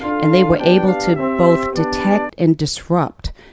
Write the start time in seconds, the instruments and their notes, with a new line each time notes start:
0.00 tuba D4, trombone F4, horn A4, trumpet F5
0.56 tuba B3, trombone D4, horn G4, trumpet G5
0.87 trumpet F5
1.15 tuba C4, trombone C4, trumpet E5
1.72 tuba B3, trombone D4, trumpet D5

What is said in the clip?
and they were able to both detect and disrupt